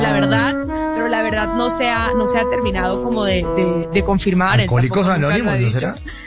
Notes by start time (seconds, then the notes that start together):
0.00 C#4
0.66 D#4
1.35 E4
2.02 B3
2.73 B2
3.40 E3